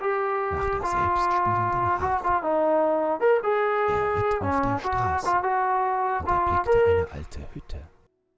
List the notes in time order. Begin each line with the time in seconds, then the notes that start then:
0.00 G4
0.82 F4
2.00 F#4
2.23 F4
2.42 D#4
3.20 A#4
3.43 G#4
4.41 C#4
4.83 F#4
5.25 F4
5.43 F#4
6.26 F4
6.66 A#4